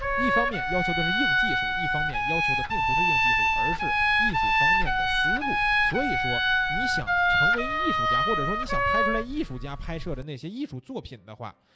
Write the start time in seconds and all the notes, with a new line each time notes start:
0.00 C#5
0.52 F#5
2.13 G#5
2.69 A5
3.79 G#5
4.33 A5
4.85 F#5
5.40 G#5
5.93 F#5
7.06 F5
7.57 D#5
8.68 C#5